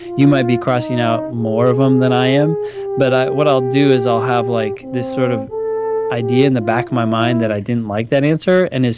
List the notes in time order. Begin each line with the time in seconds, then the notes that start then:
0.00 F4
0.65 D#4
1.37 G#4
2.72 G4
4.81 C4
5.48 A4
6.18 G4
6.54 F4
6.87 E4